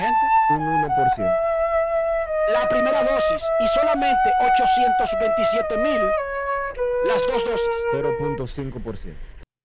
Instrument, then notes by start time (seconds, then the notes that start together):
flute
0.00 A5
0.57 G#5
0.86 F#5
1.17 E5
2.26 D#5
3.40 E5
3.95 F#5
5.06 E5
5.62 D#5
6.17 C#5
6.76 B4
7.30 A#4